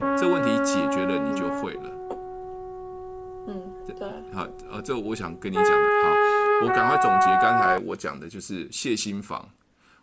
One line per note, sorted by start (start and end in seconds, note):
0.00 1.67 C#4
1.67 5.55 F#4
5.55 6.66 G#4
6.67 7.78 F#4